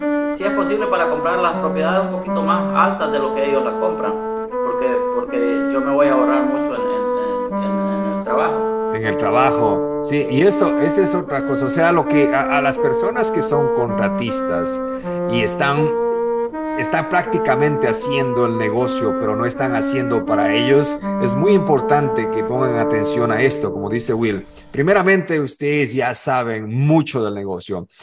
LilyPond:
\new Staff \with { instrumentName = "bassoon" } { \time 4/4 \tempo 4 = 80 d'8 cis'8 b4 fis4 g4 | a2 b4 cis'4 | d'4 b4 g4 a4 | d2 d'4 cis'4 |
d'8 c'8 ais8 a8 ais8 g8 c'4 | f4 ais4 dis'4 a4 | b4 c'4 cis'4 d'4 | g4 a4 d2 | }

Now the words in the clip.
si es posible, para comprar las propiedades un poquito más altas de lo que ellos las compran porque, porque yo me voy a ahorrar mucho en, en, en, el trabajo. En el trabajo, sí, y eso, esa es otra cosa. O sea, lo que a, las personas que son contratistas y están están prácticamente haciendo el negocio, pero no están haciendo para ellos, es muy importante que pongan atención a esto, como dice Will. Primeramente, ustedes ya saben mucho del negocio.